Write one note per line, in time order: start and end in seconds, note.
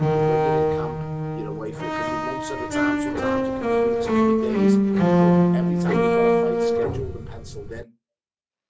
0.00 1.80 D#3
1.80 2.70 D#4
2.70 3.16 D4
3.17 3.61 C4
3.61 4.07 A#3
4.08 4.53 A3
4.53 4.98 G3
4.99 5.90 F3
5.92 6.83 A#3